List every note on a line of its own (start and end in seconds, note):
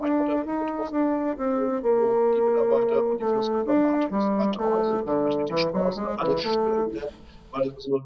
0.00 0.45 D4
0.45 0.91 D#4
0.91 1.37 D4
1.37 1.82 C4
1.82 3.19 A#3
3.19 3.65 A3
3.65 4.10 D4
4.10 4.56 G3
4.57 5.03 A3
5.05 5.49 D3
5.49 5.72 E3
5.73 5.95 F#3
5.95 6.17 G#3
6.20 6.42 E3
6.42 6.88 A3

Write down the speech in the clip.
ein Unternehmen getroffen, äh, wo die Mitarbeiter und die Führungskräfte sagen, Matrix ist aber toll, macht richtig Spaß, alle stöhnen, weil so